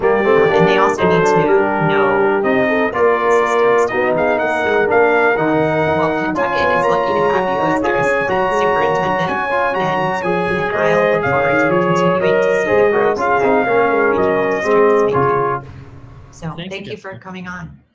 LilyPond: <<
  \new Staff \with { instrumentName = "trumpet" } { \time 4/4 \tempo 4 = 123 d''2 c''4 ais'4~ | ais'4 dis''4 d''2 | dis''8 f''8 fis''4 f''4 fis''4~ | fis''4 gis''4 ais''2 |
gis''4 ais''2 gis''4 | ais''4 gis''4 dis''4 f''4 | cis''4 dis''2 f''4~ | f''4 dis''2 cis''4 | }
  \new Staff \with { instrumentName = "horn" } { \time 4/4 g'2 a'4 g'4~ | g'4. a'8 ais'2 | fis'8 gis'8 ais'2.~ | ais'4 cis''2.~ |
cis''1~ | cis''2 c''4 cis''4~ | cis''2 c''8 ais'8 gis'4 | ais'2 gis'2 | }
  \new Staff \with { instrumentName = "trombone" } { \time 4/4 ais8 c'8 d'4 dis'8 d'4.~ | d'4 dis'4 f'2 | dis'2 d'4 dis'4~ | dis'4 f'2 fis'4 |
gis'4 fis'2~ fis'8 f'8 | fis'4 gis'2.~ | gis'4 ais'4 gis'8 fis'8 f'8 dis'8 | cis'2 c'4 f'4 | }
  \new Staff \with { instrumentName = "tuba" } { \time 4/4 g8 a8 ais4 fis4 g4~ | g4 c'4 ais2 | b4 ais8 gis8 ais4 dis4 | dis'4 cis'8 b8 ais8 gis8 fis8 dis'8 |
f'8 cis'8 fis8 gis8 ais8 fis8 cis'4 | fis4 f8 fis8 gis4 cis8 dis8 | f4 fis4 gis4 cis'8 c'8 | ais8 gis8 fis4 gis4 cis4 | }
>>